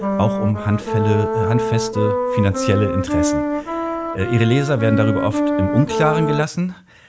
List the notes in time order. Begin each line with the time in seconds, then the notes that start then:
0.00 G3
0.52 G#3
0.85 A3
1.92 B3
2.52 C4
3.06 D4
3.66 E4
4.18 F4
4.76 C#4
5.31 D4
5.88 A3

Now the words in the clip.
auch um Handfälle, handfeste finanzielle Interessen. Äh, ihre Leser werden darüber oft im Unklaren gelassen.